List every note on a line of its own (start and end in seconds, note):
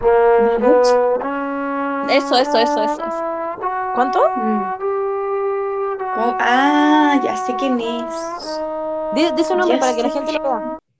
0.01 0.60 A#3
0.60 1.20 B3
1.21 2.41 C#4
2.41 2.97 D4
2.97 3.57 E4
3.62 4.79 F#4
4.79 5.98 G4
5.98 7.78 F#4
7.81 8.41 E4
8.42 10.79 D#4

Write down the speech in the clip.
Darech. Eso, eso, eso, eso, eso. ¿cuánto? Mm. Ah, ya sé quién es. Di, di su nombre Ya para que la gente lo vea.